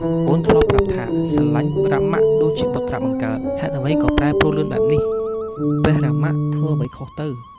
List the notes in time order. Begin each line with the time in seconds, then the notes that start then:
0.00 E3
0.44 A3
0.65 G3
0.85 F#3
1.07 E3
1.28 D3
1.74 G3
2.13 A3
2.57 B3
2.99 C4
3.43 C#4
3.88 D4
4.30 G3
4.73 A3
5.57 D3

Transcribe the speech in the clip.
អូនធ្លាប់ប្រាប់ថាស្រឡាញ់រាមៈដូចជាបុត្របង្កើតហេតុអ្វីក៏ប្រែប្រួលលឿនបែបនេះព្រះរាមៈធ្វើអ្វីខុសទៅ